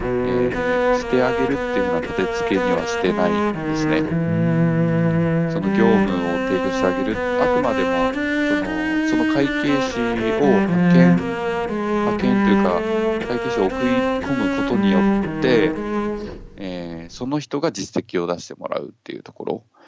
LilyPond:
\new Staff \with { instrumentName = "cello" } { \time 4/4 \tempo 4 = 118 b,4 b4 ais4 b4 | ais4 b8 ais8 gis4 dis4 | e2. g4 | c'2 b4 c'4 |
d'4 dis'4. d'8 c'8 ais8 | a8 g8 f4 ais4 gis4 | g4 a4 ais4 c'4 | cis'4 g4 dis4 gis4 | }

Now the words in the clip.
えーしてあげるっていうふうな立て付けにはしてないんですね。うん。その業務を提供してあげる。あくまでも、その、その会計士を派遣、派遣というか、会計士を送り込むことによって、えーその人が実績を出してもらうっていうところ